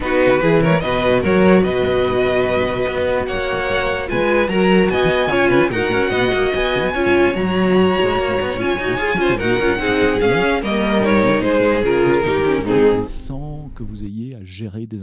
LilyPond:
<<
  \new Staff \with { instrumentName = "violin" } { \time 4/4 \tempo 4 = 147 b'4. cis''8 dis''4 cis''4 | dis''1 | fis''2 gis''4 ais''4 | gis''2 fis''2 |
gis''2 ais''2~ | ais''4 gis''2 fis''4~ | fis''4 f''4 dis''4 cis''4 | c''4 ais'2 gis'4 | }
  \new Staff \with { instrumentName = "violin" } { \time 4/4 fis'4 gis'8 ais'8 b'4 ais'4 | b'1 | cis''2 b'4 ais'4 | dis''4 cis''8 b'8 ais'4 dis''4~ |
dis''4 cis''2.~ | cis''2~ cis''8 c''8 ais'4 | gis'2 ais'2 | gis'2 g'4 dis'4 | }
  \new Staff \with { instrumentName = "viola" } { \time 4/4 dis'4 e'4 fis'2~ | fis'1~ | fis'2 f'4 fis'4~ | fis'4 f'4 fis'2~ |
fis'4 f'4 fis'2~ | fis'4 f'8 fis'8 gis'8 f'8 fis'8 f'8 | dis'4 cis'4 ais4 dis'4~ | dis'4 f'4 dis'8 cis'8 c'4 | }
  \new Staff \with { instrumentName = "cello" } { \time 4/4 b4 e4 b,4 fis4 | b,2. b4 | ais2 gis4 fis4 | b4 cis'4 dis'8 cis'8 b8 ais8 |
b4 cis'4 fis4. gis8 | ais8 b8 cis'8 dis'8 f'8 cis'8 dis'8 cis'8 | c'4 cis'4 g2 | gis4 cis4 dis4 gis,4 | }
>>